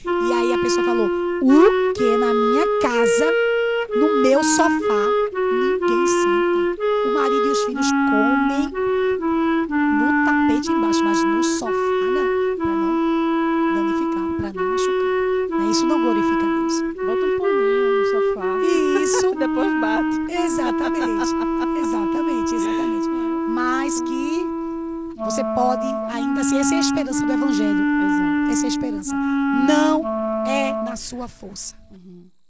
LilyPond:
\new Staff \with { instrumentName = "clarinet" } { \time 4/4 \tempo 4 = 62 f'4. fis'8 gis'4 ais'4 | gis'8 dis'8 gis'8 fis'8 f'4 gis'4 | cis'4 fis'8 e'8 d'4 e'4 | fis'4 e'2 fis'4 |
e'4. fis'8 g'4 fis'4 | dis'4 e'2.~ | e'2 a4 cis'4 | d'2 cis'4 a4 | }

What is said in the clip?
E aí a pessoa falou: "O que na minha casa, no meu sofá, ninguém senta. O marido e os filhos comem no tapete embaixo, mas no sofá não, para não danificar, para não machucar. Né? Isso não glorifica a Deus. Bota um paninho no sofá. Isso Depois bate. Exatamente, exatamente, exatamente. É? Mas que você pode ainda assim, essa é a esperança do Evangelho. Exato. Essa é a esperança. Não é na sua força. Uhum.